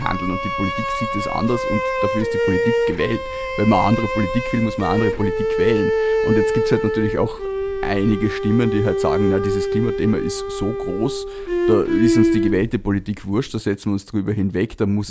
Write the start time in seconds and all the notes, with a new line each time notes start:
0.00 C#5
1.48 C5
2.21 A#4
2.98 C5
4.80 A#4
5.18 A4
7.38 G4
11.46 F4
11.87 E4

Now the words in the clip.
handeln und die Politik sieht es anders und dafür ist die Politik gewählt. Wenn man andere Politik will, muss man andere Politik wählen. Und jetzt gibt's halt natürlich auch einige Stimmen, die halt sagen, na, dieses Klimathema ist so groß, da ist uns die gewählte Politik wurscht, da setzen wir uns drüber hinweg, da muss